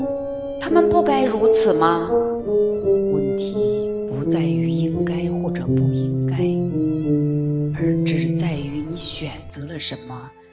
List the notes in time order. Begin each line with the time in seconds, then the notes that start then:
0.00 C#4
0.69 G#3
1.40 A3
2.08 A#3
2.46 G#3
2.83 G3
3.53 G#3
4.23 E3
4.94 F3
5.66 C3
6.37 F3
6.70 D#3
7.02 D3
7.79 E3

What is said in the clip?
他们不该如此吗？问题不在于应该或者不应该，而只在于你选择了什么，